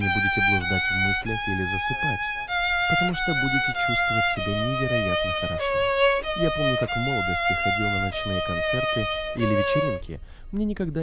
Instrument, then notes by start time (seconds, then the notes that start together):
violin
0.00 G5
0.60 F#5
1.26 G#5
2.47 F5
3.13 F#5
3.74 F5
4.36 D#5
5.59 C#5
6.23 D#5
6.87 F5
8.11 D#5
9.39 C#5